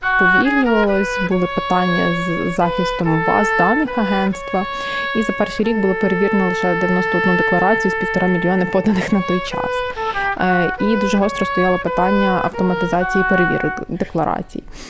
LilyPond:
\new Staff \with { instrumentName = "oboe" } { \time 4/4 \tempo 4 = 139 fis'4 gis'8 ais'8 b'4 cis''4~ | cis''2 b'4 a'4~ | a'4 b'4 cis''2~ | cis''4 a'2.~ |
a'1~ | a'4 cis''4 b'4 a'8 g'8 | fis'4 b'4 cis''4. b'8~ | b'4 ais'4 fis'2 | }